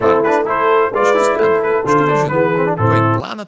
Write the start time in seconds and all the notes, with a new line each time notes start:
0.00 A3 C4 E4 A4
0.23 D4 B4
0.45 E4 A4 C5
0.93 G#3 F4 B4 D5
1.15 E4
1.35 A3 A4
1.42 C5
1.62 B4
1.85 D3 F4 C5
2.08 D4
2.27 E3 B3 G#4 B4
2.56 C4
2.66 D4
2.76 A2 C4 E4 A4